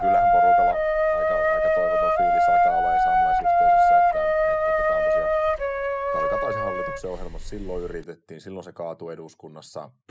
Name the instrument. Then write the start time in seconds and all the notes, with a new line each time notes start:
flute
0.00 F5
0.72 D#5
2.16 F5
2.69 F#5
3.42 F5
4.12 D#5
5.58 C#5